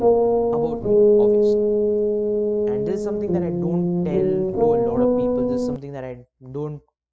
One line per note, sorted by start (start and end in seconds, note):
0.00 0.82 A#3
0.83 3.27 G#3
3.27 4.09 F3
4.12 4.53 F#3
4.57 4.95 A#3
4.95 5.76 B3